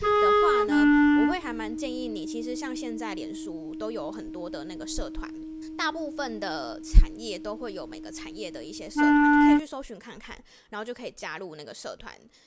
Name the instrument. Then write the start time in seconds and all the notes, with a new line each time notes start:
clarinet
0.02 G#4
0.67 D4
1.33 D#4
8.95 D4